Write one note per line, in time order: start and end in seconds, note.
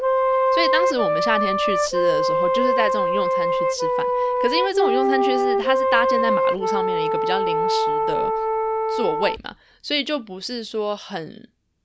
0.00 0.94 C5
0.95 1.89 D5
1.91 3.76 C5
3.76 4.70 B4
4.70 5.62 G4
5.62 6.56 C5
6.57 9.36 A4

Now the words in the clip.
所以当时我们夏天去吃的时候，就是在这种用餐区吃饭。可是因为这种用餐区是它是搭建在马路上面的一个比较临时的座位嘛，所以就不是说很